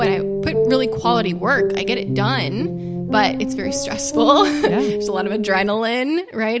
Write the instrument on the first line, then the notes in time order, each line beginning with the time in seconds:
tuba
0.00 G3
0.51 A3
1.03 F3
1.56 G3
2.06 C3
2.58 F3
3.08 C4
3.63 C#4
4.11 D4
4.62 G#3